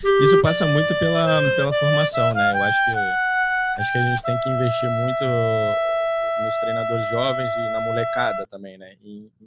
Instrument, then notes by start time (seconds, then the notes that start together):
clarinet
0.03 G4
0.43 D5
1.24 C5
1.70 D5
2.12 E5
2.34 F5
2.53 G5
2.94 F#5
3.77 G5
4.23 E5